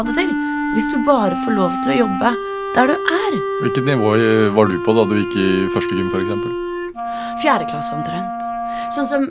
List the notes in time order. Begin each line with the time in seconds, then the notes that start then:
0.03 D4
1.15 C4
2.28 G4
4.62 F4
6.93 A#3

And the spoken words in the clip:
ha det til. Hvis du bare får lov til å jobbe der du er. Hvilket nivå var du på da du gikk i første gym, f.eks.? Fjerde klasse omtrent. Sånn som,